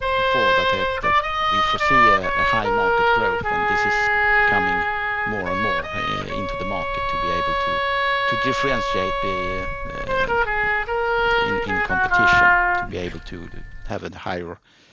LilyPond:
\new Staff \with { instrumentName = "oboe" } { \time 4/4 \tempo 4 = 149 c''2~ c''8 d''8 dis''4~ | dis''8 d''4 cis''4 ais'4.~ | ais'8 gis'2.~ gis'8~ | gis'4. cis''4 dis''4 cis''8~ |
cis''1~ | cis''1~ | cis''4 c''8 ais'8 gis'4 ais'4~ | ais'4 gis'8 fis'8 f'2 | }